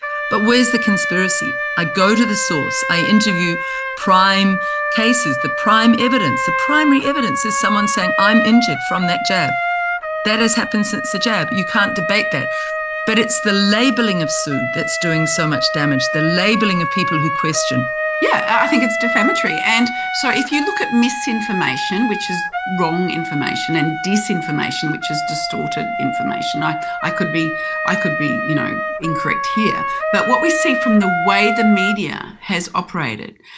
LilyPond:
\new Staff \with { instrumentName = "trumpet" } { \time 4/4 \tempo 4 = 60 d''2 c''2 | d''2 c''4 cis''4 | dis''8 f''16 fis''16 f''4 dis''2~ | dis''2~ dis''8 e''4 dis''8~ |
dis''8 cis''4 dis''4 e''4 fis''8~ | fis''8 gis''2 fis''4.~ | fis''4 f''2 dis''4~ | dis''4 cis''4 dis''4 f''4 | }